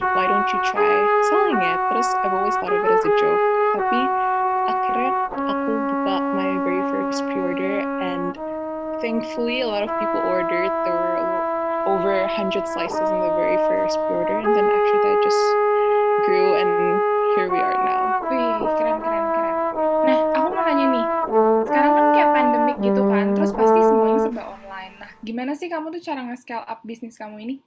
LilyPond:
\new Staff \with { instrumentName = "trombone" } { \time 4/4 \tempo 4 = 79 fis'4 gis'4 fis'4. gis'16 a'16 | gis'4 fis'2 cis'4~ | cis'2. dis'4~ | dis'4 e'2.~ |
e'4 dis'2 gis'4~ | gis'2. fis'4 | e'8 dis'8 e'4 dis'4 e'4 | a8 d'4. g4 a4 | }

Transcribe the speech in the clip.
why don't you try selling it terus I've always thought of it as a joke tapi akhirnya aku buka my very first pre-order and thankfully a lot of people ordered there were over 100 slices in the very first pre-order and then after that just grew and here we are now. Wih, keren keren keren. Nah, aku mau nanya nih. Sekarang kan kayak pandemik gitu kan, terus pasti semuanya serba online. Nah, gimana sih kamu tuh cara nge-scale up bisnis kamu ini?